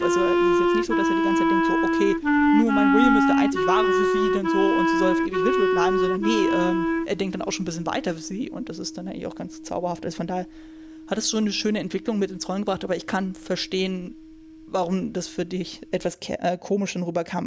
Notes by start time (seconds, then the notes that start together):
0.00 F4
0.87 E4
2.22 D4
2.65 C#4
3.52 F#4
4.41 E4
5.29 F#4
6.19 E4
7.06 D#4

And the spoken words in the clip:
Also es ist jetzt nicht so, dass er die ganze Zeit denkt, so, okay, nur mein William ist der einzig wahre für sie, denn so, und sie soll auf ewig Witwe bleiben, sondern nee, ähm, er denkt dann auch schon ein bisschen weiter für sie. Und das ist dann eigentlich auch ganz zauberhaft. Also von daher hat es schon eine schöne Entwicklung mit ins Rollen gebracht, aber ich kann verstehen, warum das für dich etwas äh, komisch rüberkam.